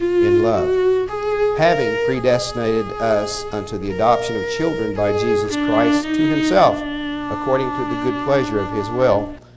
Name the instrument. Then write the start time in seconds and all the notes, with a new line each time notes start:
viola
0.00 F4
0.54 F#4
1.08 G#4
1.62 A#4
2.14 G#4
3.89 A#4
4.96 G#4
5.51 D4
6.03 D#4
6.55 D4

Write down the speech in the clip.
in love, having predestinated us unto the adoption of children by Jesus Christ to himself, according to the good pleasure of his will,